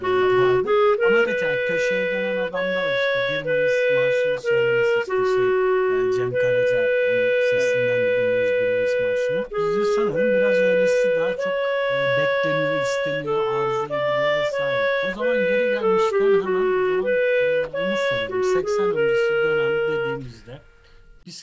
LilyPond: \new Staff \with { instrumentName = "clarinet" } { \time 4/4 \tempo 4 = 95 fis'4 gis'8 ais'8 b'2 | cis''4. b'4. ais'4 | fis'2 b'2~ | b'2. gis'4 |
b'2 cis''2~ | cis''4 a'4 d''4 cis''4 | b'4 a'8 g'8 fis'4 b'4 | cis''4 fis'8 gis'8 ais'2 | }